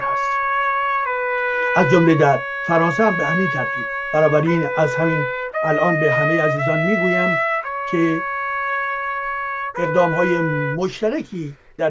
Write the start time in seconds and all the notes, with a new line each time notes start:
0.00 C#5
1.05 B4
2.08 C#5
4.45 B4
5.53 D#5
6.57 E5
7.63 C#5
9.74 B4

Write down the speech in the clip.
هست. از جمله در فرانسه هم به همین ترتیب. بنابراین از همین الان به همه عزیزان می‌گویم که اقدام های مشترکی در